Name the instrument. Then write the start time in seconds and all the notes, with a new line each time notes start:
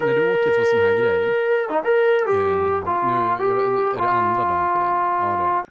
trombone
0.00 A#4
1.69 D#4
1.84 A#4
2.26 G4
2.86 F4
3.39 G4
3.98 F4